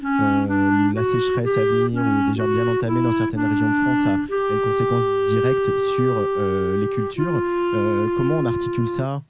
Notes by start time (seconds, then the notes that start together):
0.00 C#4
0.46 D4
0.93 F#4
1.42 G4
1.91 C#4
2.35 F#4
2.84 E4
3.32 D4
4.28 G4
7.16 F4